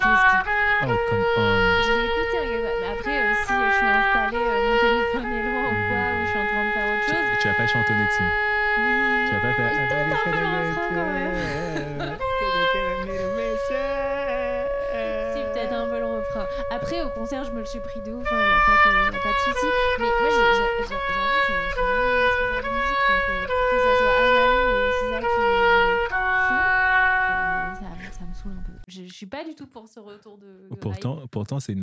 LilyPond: \new Staff \with { instrumentName = "oboe" } { \time 4/4 \tempo 4 = 69 fis'8 gis'8 ais'2~ ais'8 gis'8 | g'4 ais'4 gis'2~ | gis'1~ | gis'2 c''4 cis''4~ |
cis''1~ | cis''4 d''4 cis''8 b'8 ais'4 | cis''4 b'4 cis''4 b'4~ | b'4 ais'4 fis'2 | }